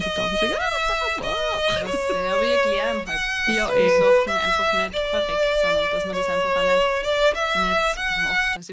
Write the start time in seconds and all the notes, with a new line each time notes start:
0.00 D#5
0.59 E5
1.22 D#5
1.86 C#5
3.06 F#5
3.67 B4
4.27 E5
4.92 D5
6.12 C#5
7.03 D5
7.34 E5
7.96 F#5